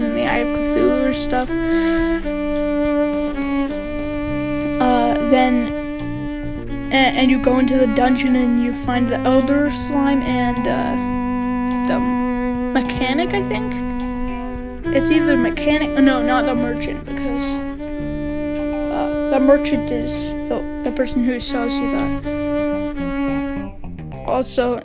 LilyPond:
\new Staff \with { instrumentName = "viola" } { \time 4/4 \tempo 4 = 81 d'2 e'4 d'4~ | d'8 cis'8 d'2.~ | d'4 cis'2. | c'4 b2.~ |
b1 | e'4 d'2 cis'4 | d'1~ | d'4 cis'4 d'4 cis'4 | }